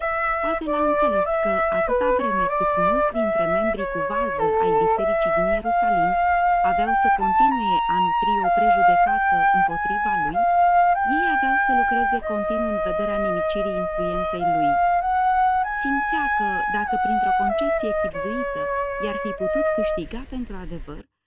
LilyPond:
\new Staff \with { instrumentName = "flute" } { \time 4/4 \tempo 4 = 96 e''4 d''4 e''4 b'8 cis''8 | d''4 e''4 cis''4 a'4 | e''4 f''2 g''8 a''8 | ais''4. f''4 g''4 gis''8~ |
gis''8 f''4 g''2 dis''8~ | dis''2. f''4 | fis''4 gis''2 fis''4 | e''8 dis''8 cis''2 dis''4 | }